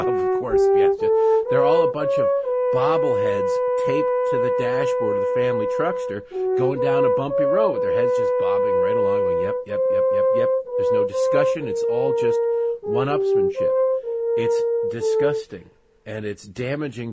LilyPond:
\new Staff \with { instrumentName = "horn" } { \time 4/4 \tempo 4 = 124 fis'4 g'4 a'4 b'4 | cis''4 b'2.~ | b'1~ | b'4 fis'4 b'4 cis''4 |
b'1 | c''2 b'4 c''4 | ais'2~ ais'8 gis'8 g'4 | c''4 ais'2 a'4 | }